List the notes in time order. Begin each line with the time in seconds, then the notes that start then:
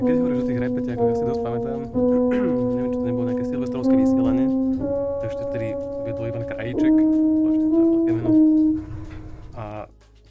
0.00 B3
0.97 A#3
1.94 B3
3.82 C4
4.79 C#4
6.77 D#4
7.70 E4
8.23 D#4